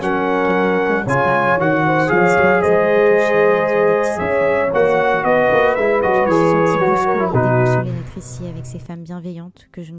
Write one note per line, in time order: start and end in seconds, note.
0.00 1.05 F#3
0.00 1.04 C#4
0.00 1.04 A#4
0.00 1.06 F#5
1.04 1.57 C#3
1.04 1.59 F4
1.04 1.82 C#5
1.04 1.59 G#5
1.57 2.09 D#3
1.57 2.07 F#4
1.57 2.09 F#5
1.86 2.12 C5
2.07 2.36 F3
2.07 4.68 G#4
2.07 2.61 F5
2.13 2.61 C#5
2.37 2.63 F#3
2.61 4.20 G#3
2.61 4.17 C5
2.61 4.18 D#5
4.18 4.72 C#4
4.18 5.23 C#5
4.18 4.70 E5
4.73 5.23 A#3
4.73 5.77 F#4
4.73 5.24 F#5
5.23 5.49 B3
5.23 7.05 B4
5.23 5.75 D#5
5.51 5.77 A#3
5.75 6.03 G#3
5.75 6.03 E4
5.75 6.01 E5
6.01 6.26 F#3
6.01 6.29 F#4
6.01 6.25 D#5
6.25 6.78 E3
6.25 6.80 G#4
6.25 7.30 C#5
6.78 7.31 F#3
6.78 7.18 F#4
7.05 7.31 A#4
7.18 7.31 E4
7.33 7.85 B2
7.33 7.85 D#4
7.33 7.85 F#4
7.33 7.86 B4